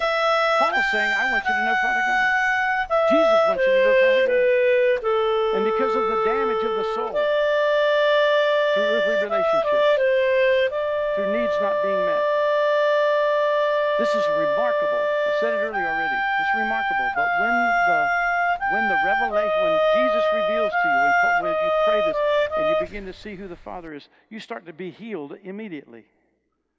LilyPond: \new Staff \with { instrumentName = "clarinet" } { \time 4/4 \tempo 4 = 84 e''4 g''4 fis''2 | e''4 c''4 b'4 a'4~ | a'2 d''2~ | d''4 e''8 d''8 c''4 d''4~ |
d''1~ | d''2 g''2 | f''2 g''4 dis''4~ | dis''4 f''4 dis''4 d''8 dis''8 | }